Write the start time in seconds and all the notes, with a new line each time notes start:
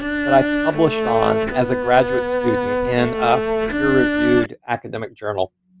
0.00 D4
0.74 A3
1.50 B3
2.96 A3
3.71 D4